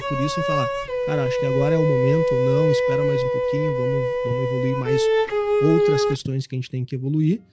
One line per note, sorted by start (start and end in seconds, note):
0.00 0.87 C#5
0.87 4.84 B4
4.84 5.28 A4
5.29 6.16 G#4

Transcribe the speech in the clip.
por isso em falar, cara, acho que agora é o momento ou não, espera mais um pouquinho, vamos, vamos evoluir mais outras questões que a gente tem que evoluir.